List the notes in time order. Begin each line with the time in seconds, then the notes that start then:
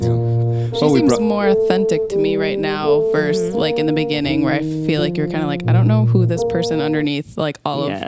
0.00 A#2
0.72 A#3
1.41 A3
2.10 G3
2.84 A3
3.52 A#3
4.25 D#3
4.96 F3
5.64 A#2
6.35 A#3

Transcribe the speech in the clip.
Yeah. She Well, seems brought- more authentic to me right now versus Mm-hmm. like in the beginning where I feel like you're kind of like I don't know who this person underneath like all Yeah.